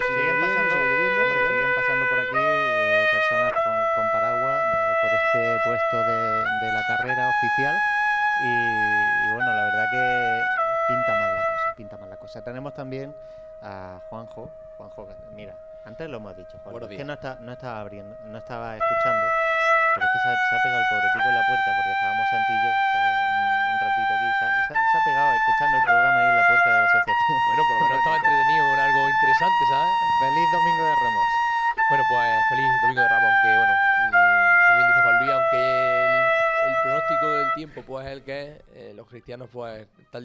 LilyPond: \new Staff \with { instrumentName = "trumpet" } { \time 4/4 \tempo 4 = 51 b'2 dis''4 e''4~ | e''4. fis''8 gis''2 | fis''4 e''4 dis''2~ | dis''1 |
e''4 fis''4 g''2~ | g''4 a''4 f''4 ais''4 | a''4 ais''2 a''4 | g''4 f''4 e''2 | }